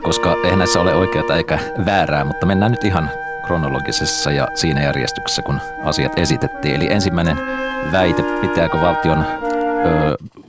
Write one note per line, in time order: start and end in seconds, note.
0.00 1.45 A#3
0.00 1.45 F4
0.00 1.43 D5
0.00 1.45 A#5
1.43 5.76 D#3
1.43 7.96 D#4
1.43 7.21 A#4
1.43 7.20 G5
5.76 6.48 D#4
6.52 7.22 C#4
7.20 7.95 C4
7.20 7.94 C5
7.20 8.65 G#5
7.94 8.67 D4
7.94 8.65 F4
7.94 9.75 A#4
8.65 9.38 D#4
8.65 9.39 D#4
8.65 9.39 G5
9.39 10.09 A#3
9.39 10.09 D4
9.39 10.09 F5
9.76 10.09 G#4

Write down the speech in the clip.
koska eihän näissä ole oikeata eikä väärää, mutta mennään nyt ihan kronologisessa ja siinä järjestyksessä, kun asiat esitettiin. Eli ensimmäinen väite, pitääkö valtion ö,